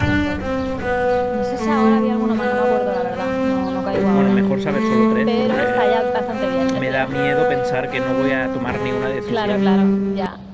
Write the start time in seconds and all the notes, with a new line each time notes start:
0.00 D4
0.40 C4
0.81 B3
1.59 A3
2.36 B3
3.15 C4
3.96 G3
4.72 A3
5.56 B3
6.32 C4
7.12 B3
7.89 C4
8.69 G#3
9.48 G3